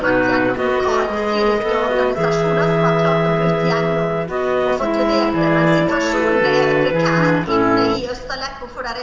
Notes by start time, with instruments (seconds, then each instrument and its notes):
0.00 cello B2, clarinet D#4 B4, oboe F#4
0.55 cello B3, clarinet F#4 D#5, oboe B4
0.84 cello A3
1.08 cello G#3, clarinet G#4
1.61 cello B3, clarinet A4
1.89 clarinet F#4
2.14 cello E3, clarinet G#4 E5
4.27 cello B3, clarinet F#4 D#5
4.78 cello G#3, clarinet E4 E5
5.32 cello E3, oboe G#4, clarinet D5
5.87 cello A3, oboe A4, clarinet C#5
6.13 clarinet B4
6.39 cello D3, clarinet F#4
6.91 cello E3, clarinet E4, oboe G#4
7.17 clarinet D4
7.45 cello A2, clarinet C#4 A4, oboe E4